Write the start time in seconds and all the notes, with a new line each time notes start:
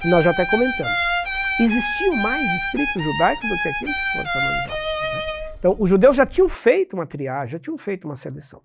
0.00 G5
0.83 F5
1.25 G5
1.69 G#5
2.11 G5
2.76 G#5
2.98 A#5
3.41 G#5
3.85 G5
4.24 F5
4.68 D#5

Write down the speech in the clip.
Nós já até comentamos existiam mais escritos judaicos do que aqueles que foram canonizados. Né? Então, os judeus já tinham feito uma triagem, já tinham feito uma seleção.